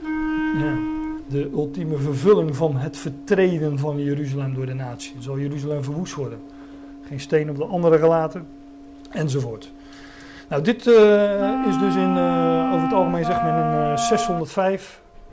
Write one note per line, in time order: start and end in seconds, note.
0.00 1.19 D#4
1.19 11.38 C#4
11.38 13.18 C4
13.21 14.41 A#3